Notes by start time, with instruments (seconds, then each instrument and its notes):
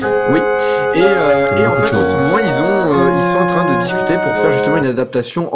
0.00 tuba G#3, trombone G#4, horn C5, trumpet F#5
0.94 tuba C#4, horn C#5, trumpet F5
1.91 tuba A#3, trombone C#4, trumpet F#5
2.45 trombone D#4
2.90 tuba F3, trombone F4, trumpet G#5
3.87 tuba F#3, trombone D#4, trumpet F#5
4.33 tuba G#3, horn C5